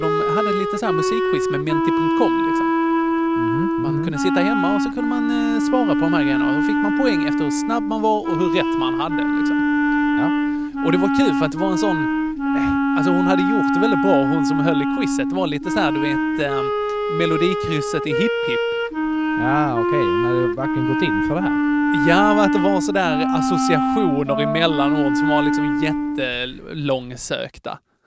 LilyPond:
\new Staff \with { instrumentName = "clarinet" } { \time 4/4 \tempo 4 = 73 gis'4 fis'4 e'2~ | e'4 cis'4 d'2~ | d'2 e'4 d'4~ | d'4 cis'4 dis'4 cis'4~ |
cis'2. dis'4 | gis'2 ais'4 dis'4 | f'4 dis'4 d'2 | c'4. a8 d'2 | }